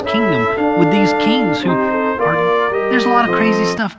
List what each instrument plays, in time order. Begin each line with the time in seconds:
0.00 tuba C#4, trombone E4, horn A4, trumpet E5
0.56 trombone D4, tuba D4, trumpet F5
1.61 tuba C4, horn G4, trumpet C5
1.67 trombone D#4
1.91 horn A4
2.18 tuba A#3, trombone F4, horn A#4, trumpet D5
2.70 tuba G3, trombone G4, trumpet D#5
3.24 tuba F3, trombone C4, horn A4